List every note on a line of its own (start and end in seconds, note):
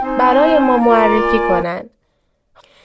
0.00 0.81 C4
0.00 0.82 D#4
0.00 0.81 C5
0.00 0.80 G#5
0.80 1.63 A#3
0.80 1.62 D5
0.80 1.20 A#5
0.86 1.63 F4
1.22 1.62 G#5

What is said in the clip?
برای ما معرفی کنن.